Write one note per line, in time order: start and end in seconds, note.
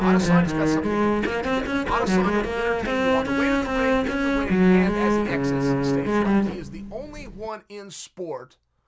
0.00 0.20 F#3
0.25 0.45 F3
0.45 0.82 D#3
0.82 1.22 G#3
1.25 1.44 A#3
1.44 1.64 C4
1.66 1.86 C#4
1.89 2.07 A#3
2.07 2.24 F#3
2.24 2.44 G#3
2.44 2.84 A#3
2.86 3.25 C4
3.25 3.65 C#4
3.65 4.05 C4
4.07 4.47 C#4
4.49 4.86 F#3
4.86 5.26 G#3
5.28 6.05 C#3
6.05 6.25 G#3
6.25 6.46 G3